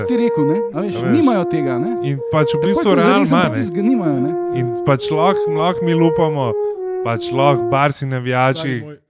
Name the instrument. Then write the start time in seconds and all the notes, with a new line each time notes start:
horn
0.00 A#4
0.74 F4
2.17 A#4
2.84 G#4
3.22 D#4
3.58 F4
4.97 G#4
5.67 A#4
6.39 G#4
6.74 F#4
7.11 F4